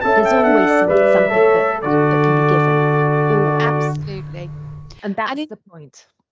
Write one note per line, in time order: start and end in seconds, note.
0.00 0.44 C#4
0.00 0.87 A4
0.00 0.68 E5
0.00 0.21 A5
0.24 0.43 G5
0.43 0.87 D4
0.43 0.86 F#5
0.68 1.31 D5
0.87 1.30 G3
0.87 1.29 B4
0.87 1.81 E5
1.29 1.83 A3
1.29 1.82 A4
1.29 1.74 C#5
1.74 3.99 A4
1.81 3.98 D3
1.81 3.98 F#4
1.81 3.95 D5